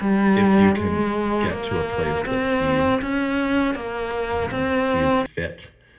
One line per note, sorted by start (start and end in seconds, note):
0.00 0.75 G3
0.75 1.50 G#3
1.50 2.25 A#3
2.25 3.00 C4
3.01 3.75 C#4
3.75 4.50 A#3
4.50 5.25 C4